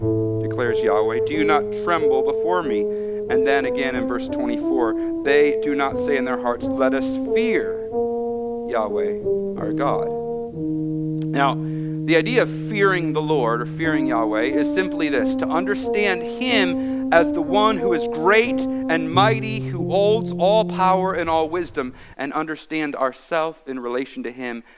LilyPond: \new Staff \with { instrumentName = "tuba" } { \time 4/4 \tempo 4 = 91 a,4 a4 gis4 a4 | gis4 a8 b8 c'8 d'8 e'4 | a4 b4 c'4 a4 | ais4. gis8 g8 dis8 ais4 |
dis1~ | dis4 dis'4 d'4 c'4 | ais4 c'4 d'8 c'8 ais4 | c'4 c4 f2 | }